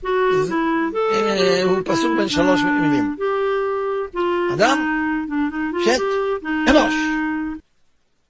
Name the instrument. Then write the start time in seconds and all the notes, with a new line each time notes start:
clarinet
0.02 F#4
0.47 E4
0.92 A4
1.36 G4
1.59 F#4
1.85 E4
2.29 D4
3.17 G4
4.13 F4
4.59 D#4
5.27 D4
5.50 D#4
5.71 F4
5.95 G4
6.41 D#4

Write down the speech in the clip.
זה, אה, הוא פסוק בין שלוש מילים. אדם, שת, אנוש.